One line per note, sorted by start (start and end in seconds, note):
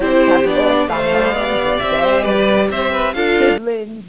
0.00 0.44 C4
0.00 0.45 E4
0.00 0.88 G4
0.00 0.47 C5
0.44 0.87 B3
0.44 0.90 D4
0.44 0.89 D5
0.87 1.32 A3
0.87 1.37 A4
0.87 1.33 C5
0.87 1.78 F5
1.32 1.78 B3
1.32 3.15 G4
1.32 2.00 D5
1.78 2.25 C4
1.78 2.23 E5
2.00 2.22 C5
2.22 2.70 G3
2.22 2.67 B4
2.22 2.68 D5
2.70 3.15 C4
2.70 2.91 C5
2.70 3.13 E5
2.91 3.14 B4
3.13 3.58 D4
3.13 3.58 F4
3.13 3.58 A4
3.13 3.58 F5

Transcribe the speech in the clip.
us have lost our moms and dads and siblings